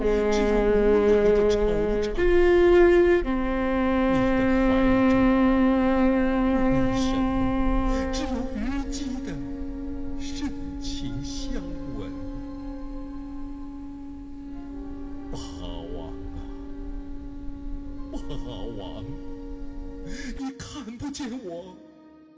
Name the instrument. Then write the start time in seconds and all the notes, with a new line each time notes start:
viola
0.00 G#3
2.17 F4
3.23 C4
8.56 C#4